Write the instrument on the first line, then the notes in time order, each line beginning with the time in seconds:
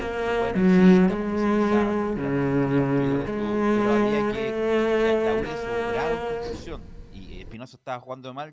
cello
0.00 A#3
0.54 F#3
1.08 G#3
2.16 C#3
3.25 G#3
4.34 A3
5.43 A#3